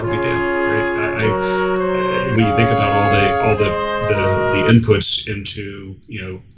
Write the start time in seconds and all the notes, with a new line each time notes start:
0.00 C#3 F4 C#5
0.07 G#4
1.19 F#3 F#4 A#4
1.78 C5
2.37 C#3 G#4 C#5 F5
3.56 G#3 C5 D#5
4.13 F#4 A#4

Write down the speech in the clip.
I'll be damned, right? I, I, I, when you think about all the all the the the inputs into you know